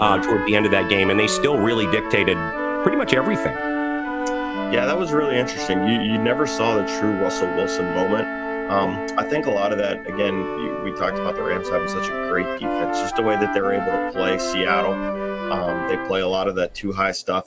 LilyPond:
<<
  \new Staff \with { instrumentName = "flute" } { \time 4/4 \tempo 4 = 119 b'4 cis''4 d''4 e''8 d''8 | cis''4 d''4 e''4 fis''4~ | fis''4 e''2 fis''4 | e''1~ |
e''1 | d''1 | e''4 f''4 g''4 f''4 | e''4 d''2 c''4 | }
  \new Staff \with { instrumentName = "oboe" } { \time 4/4 fis'8 gis'8 a'2 b'4 | a'4. gis'8 a'2 | b'2 a'2~ | a'1~ |
a'1~ | a'2 b'8 c''8 d''4~ | d''8 c''8 b'8 a'8 g'4 a'4 | g'8 c''4. b'4 g'4 | }
  \new Staff \with { instrumentName = "clarinet" } { \time 4/4 d'4 e'4 fis'4 e'4~ | e'4 d'4 e'4 d'4~ | d'2 cis'4 d'4 | cis'1~ |
cis'1 | fis'2 g'2~ | g'4 f'4 e'8 d'8 c'8 d'8 | e'8 f'8 g'8 d'8 g'8 f'8 e'4 | }
  \new Staff \with { instrumentName = "bassoon" } { \time 4/4 b4 a4 gis8 fis8 gis4 | a4 b4 cis'4 d'4 | b4 g4 a4 d4 | a1~ |
a1 | d2 g8 a8 b8 g8 | c'4 d'4 e'4 a8 b8 | c'4 g2 c4 | }
>>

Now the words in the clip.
uh, toward the end of that game, and they still really dictated pretty much everything. Yeah, that was really interesting. You you never saw the true Russell Wilson moment. Um, I think a lot of that, again, you, we talked about the Rams having such a great defense, just the way that they're able to play Seattle. Um, they play a lot of that too high stuff.